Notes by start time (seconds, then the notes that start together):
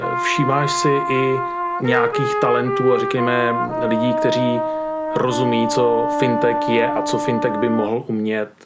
0.01 F4
1.83 A#4
2.11 G#4
2.65 G4
3.17 F4
3.68 D#4
5.26 D4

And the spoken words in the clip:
Všímáš si i nějakých talentů a řekněme lidí, kteří rozumí, co fintech je a co fintech by mohl umět